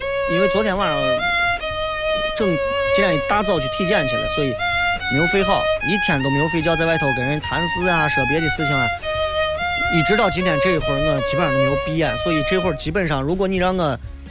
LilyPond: \new Staff \with { instrumentName = "violin" } { \time 4/4 \tempo 4 = 150 cis''2 dis''4 f''4 | dis''2 cis''2~ | cis''8 dis''2. f''8~ | f''8 fis''4 dis''4 gis''4 ais''8~ |
ais''8 gis''2 ais''4 gis''8~ | gis''4 fis''8 f''4 dis''4. | f''2 cis''4 dis''4 | cis''2 dis''2 | }